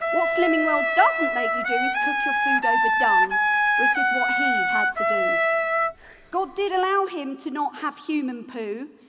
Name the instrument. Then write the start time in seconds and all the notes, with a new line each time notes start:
trumpet
0.00 E5
1.65 F#5
1.94 G#5
2.62 A5
3.29 G#5
3.94 F#5
4.95 E5